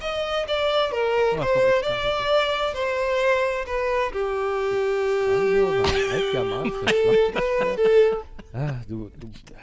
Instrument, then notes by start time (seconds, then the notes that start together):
violin
0.00 D#5
0.47 D5
0.91 A#4
1.42 C5
1.82 D5
2.74 C5
3.66 B4
4.12 G4
6.86 A4
7.33 B4
7.76 A4